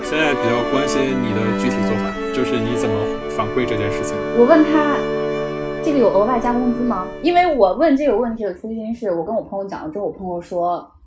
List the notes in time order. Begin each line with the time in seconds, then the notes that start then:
0.00 B3 D4 F#4 D5
0.54 A3
1.06 G3 B4 E5
2.13 A3 C#4 A4
2.67 D5
3.19 D3 A3 F#4